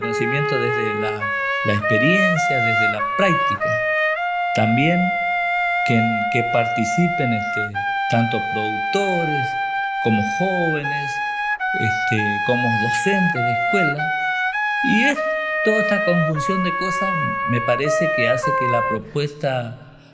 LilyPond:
\new Staff \with { instrumentName = "trumpet" } { \time 4/4 \tempo 4 = 101 gis'2 cis''4 dis''4 | f''4 cis''4 dis''4 f''4~ | f''1~ | f''4 g''2.~ |
g''2~ g''16 gis''4~ gis''16 fis''8~ | fis''8 gis''2 f''4 fis''8~ | fis''8 gis''4 dis''2 cis''8~ | cis''2 dis''4 c''4 | }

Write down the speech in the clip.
conocimiento desde la, experiencia, desde la práctica. También que, que participen este, tanto productores como jóvenes, este, como docentes de escuela, y es, toda esta conjunción de cosas me parece que hace que la propuesta